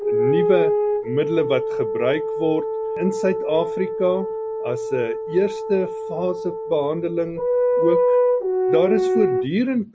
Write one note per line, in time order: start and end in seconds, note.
0.00 1.02 G#4
1.02 7.34 A4
7.36 8.40 B4
8.40 9.45 F#4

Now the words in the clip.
nuwe middele wat gebruik word in Suid-Afrika as 'n eerste fase behandeling ook daar is voortdurend